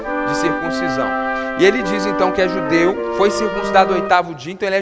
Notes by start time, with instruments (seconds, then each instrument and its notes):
0.00 bassoon B3, clarinet D4, oboe G4, flute D5
0.61 clarinet C4, bassoon C4, flute E5
1.77 bassoon B3, clarinet D4, flute D5
2.35 bassoon C4, clarinet D#4, flute D#5
2.63 oboe A4
2.92 bassoon A#3, clarinet F4, oboe A#4, flute D5
3.22 bassoon G#3
3.50 bassoon G3, clarinet G4, flute D#5